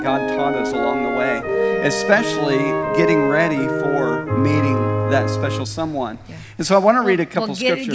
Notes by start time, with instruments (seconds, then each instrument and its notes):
0.00 tuba C4, trombone D#4, horn G#4, trumpet G#5
0.37 trumpet F#5
0.72 trombone C#4, tuba C#4, trumpet F5
1.39 tuba G3, trombone A#3, horn A#4, trumpet D#5
2.12 tuba D#3, trombone D#4, horn G#4
2.49 horn G4, trumpet C#5
2.82 tuba G#3, horn G#4, trumpet C5
3.55 tuba D#3, horn G4, trumpet A#4
4.22 trombone C4, horn D#4, trumpet G#4
4.28 tuba G#2